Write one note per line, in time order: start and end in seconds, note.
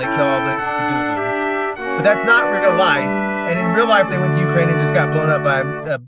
0.00 0.59 C#4
0.00 0.59 E4
0.00 1.16 A4
0.00 0.58 G5
0.58 1.77 D4
0.58 1.15 F#5
1.15 1.75 G4
1.15 1.74 E5
1.75 2.36 A#3
1.75 2.35 C#4
1.75 2.94 F#4
1.75 2.04 F#5
2.09 2.36 E5
2.35 2.63 B3
2.35 3.52 D4
2.35 2.95 D5
2.63 2.93 A3
2.94 3.54 G3
2.94 3.53 B4
2.94 3.81 E5
3.54 4.09 A3
3.54 4.12 C#4
3.54 4.09 A4
3.81 5.87 D5
4.09 5.85 D3
4.09 5.88 A3
4.09 5.85 F#4